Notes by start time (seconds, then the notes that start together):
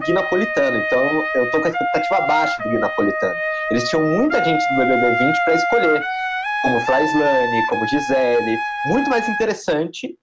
0.00 D#5
1.73 F5
2.59 D#5
4.29 F5
6.00 F#5
6.43 G#5
6.85 A5
7.71 G#5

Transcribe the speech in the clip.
Gui Napolitano, então eu tô com a expectativa baixa do Gui Napolitano. Eles tinham muita gente do BBB 20 para escolher, como Flaislane, como Gisele, muito mais interessante,